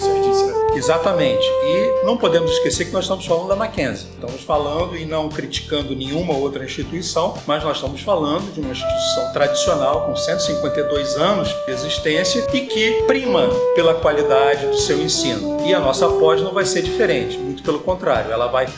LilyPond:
\new Staff \with { instrumentName = "horn" } { \time 4/4 \tempo 4 = 109 g'4 a'8 b'8 c''2 | b'4 a'2.~ | a'1~ | a'1 |
e''4 d''2.~ | d''2 cis''4 a'4 | b'4. a'4 gis'8 fis'8 e'8 | d'4 g'4 fis'2 | }